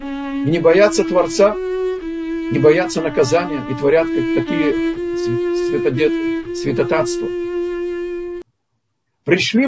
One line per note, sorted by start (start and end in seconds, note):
0.00 0.50 C#4
0.51 1.49 E4
1.49 1.99 F#4
2.01 2.95 E4
2.95 3.94 D4
3.99 4.46 E4
4.46 4.70 D4
4.70 4.94 E4
4.94 5.93 F4
5.94 6.43 E4
6.45 8.42 F4